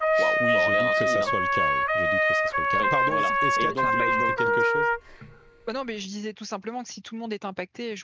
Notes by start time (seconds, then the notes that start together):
0.00 D#5
1.25 C#5
1.87 D#5
2.52 C#5
2.83 C5
3.10 C#5
3.77 C5
4.37 A#4